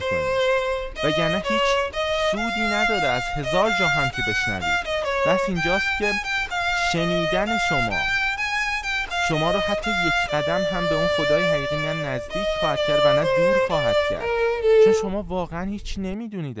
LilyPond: \new Staff \with { instrumentName = "violin" } { \time 4/4 \tempo 4 = 127 c''2 dis''4 cis''4 | dis''4 f''2~ f''16 dis''8 f''16~ | f''8. fis''4 f''8 dis''8 cis''4 g''16~ | g''8. gis''8 g''8 f''4 dis''4 f''16~ |
f''8. g''4 gis''4 g''8 f''8 dis''16~ | dis''8. f''4 d''2~ d''16~ | d''2 dis''4 d''4 | c''4 d''4 ais'4 a'4 | }